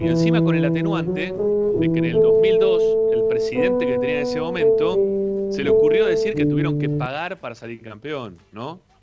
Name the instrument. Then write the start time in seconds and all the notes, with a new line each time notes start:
tuba
0.00 E3
1.05 F#3
1.37 G#3
1.75 E3
2.12 A3
3.55 B3
4.58 A3
4.92 G3
5.66 A3
6.33 D3